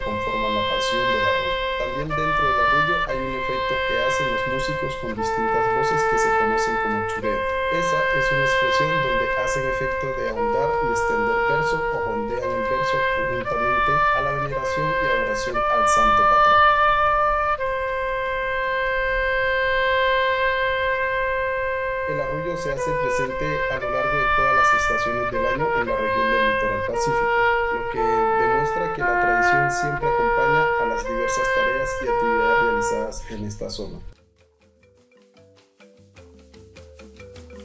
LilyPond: \new Staff \with { instrumentName = "oboe" } { \time 4/4 \tempo 4 = 58 c''2 d''4 c''4~ | c''4 a'2 c''4~ | c''2 ais'2 | c''4 d''4 c''4 d''4~ |
d''4 c''2.~ | c''2 b'8 c''8 d''4~ | d''8 c''16 ais'16 c''4 ais'4 a'4 | f'4 ais'4 c''4 ais'4 | }